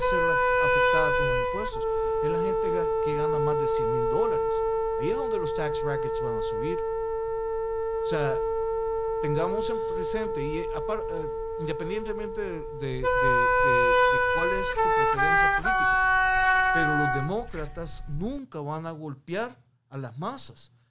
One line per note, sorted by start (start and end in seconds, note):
0.00 1.71 B4
1.71 13.02 A4
13.02 14.76 B4
14.76 15.16 A4
15.16 15.60 G4
15.63 17.37 F#4